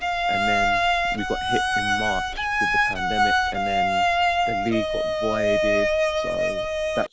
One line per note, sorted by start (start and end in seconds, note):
0.00 1.17 F5
1.17 2.35 F#5
2.36 2.95 G#5
2.95 3.53 F#5
3.53 4.71 F5
4.71 7.06 D#5